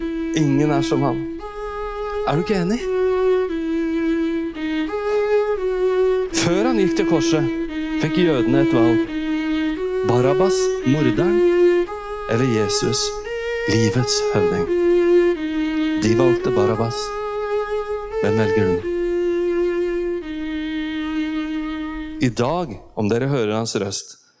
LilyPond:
\new Staff \with { instrumentName = "viola" } { \time 4/4 \tempo 4 = 86 e'2 gis'2 | fis'4 e'4. dis'8 gis'4 | fis'4 e'2 dis'4 | e'4 dis'4 fis'4. dis'8 |
f'4 gis'2 ais'4 | gis'4 f'4 dis'4 f'8 fis'8 | gis'2 a'4 f'4~ | f'4 dis'2. | }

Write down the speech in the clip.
Ingen er som ham. Er du ikke enig? Før han gikk til korset, fikk jødene et valg. Barabbas, morderen, eller Jesus, livets høvding. De valgte Barabbas. Hvem velger du? I dag, om dere hører hans røst,